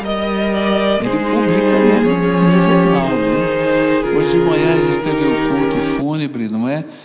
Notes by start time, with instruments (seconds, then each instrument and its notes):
0.00 cello G3, viola A#4, violin D#5
0.53 violin D5
1.00 cello G#3, viola D#4, violin G#4 C5
1.52 cello G3
2.03 cello F3, viola C#4, violin C#5
2.52 violin G4
3.02 cello D#3, viola D#4, violin G#4 C5
4.02 cello C#3, viola F4, violin A#4
5.03 cello D#3, viola D#4, violin G4
5.54 viola C#4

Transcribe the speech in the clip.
Ele publica mesmo no jornal, viu? Hoje de manhã a gente teve o culto fúnebre, não é?